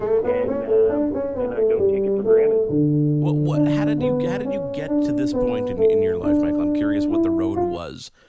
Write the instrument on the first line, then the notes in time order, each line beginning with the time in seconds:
tuba
0.00 A3
0.24 B3
0.47 C#4
0.67 A3
0.89 D4
1.14 C#4
1.35 B3
1.55 A3
1.78 G3
2.24 A3
2.69 D3
3.53 D4
4.00 B3
4.44 C#4
4.87 D4
5.33 B3
5.77 A3
6.23 D4
7.10 E4
7.56 F4